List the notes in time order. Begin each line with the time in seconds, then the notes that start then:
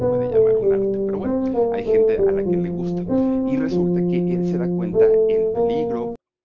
0.00 B3
0.31 A3
0.61 G3
1.23 C4
1.53 A#3
1.86 A3
2.17 G3
2.45 F3
3.08 C4
3.70 F3
4.93 A3
5.54 A#3